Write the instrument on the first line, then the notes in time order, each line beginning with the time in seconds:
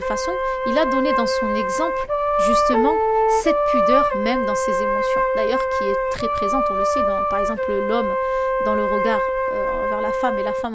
flute
0.00 C5
2.08 D5
2.73 A4
3.44 D5
4.10 C5
6.18 D5
7.56 C5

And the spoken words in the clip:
façons, il a donné dans son exemple justement cette pudeur même dans ses émotions. D'ailleurs, qui est très présente, on le sait, dans, par exemple l'homme dans le regard euh, envers la femme et la femme